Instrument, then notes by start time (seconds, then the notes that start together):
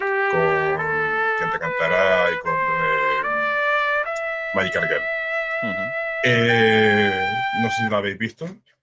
trumpet
0.00 G4
0.78 A4
1.61 B4
2.45 C5
3.23 D5
4.05 E5
6.48 G5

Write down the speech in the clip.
con Quien te cantará y con eh, Magical Girl. eh, no sé si la habéis visto.